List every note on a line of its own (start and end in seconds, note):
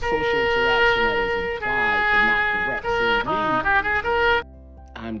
0.01 1.61 A#4
1.61 2.81 G#4
2.83 3.24 A#4
3.25 3.63 D#4
3.63 3.82 G4
3.82 4.02 G#4
4.03 4.42 A#4